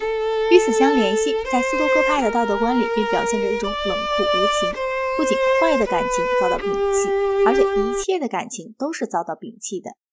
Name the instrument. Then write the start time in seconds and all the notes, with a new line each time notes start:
violin
0.00 A4
1.44 C5
2.20 A#4
3.63 D5
4.75 C5
5.85 B4
6.60 G4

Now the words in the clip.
与此相联系，在斯多克派的道德观里，便表现着一种冷酷无情。不仅坏的感情遭到摒弃，而且一切的感情都是遭到摒弃的。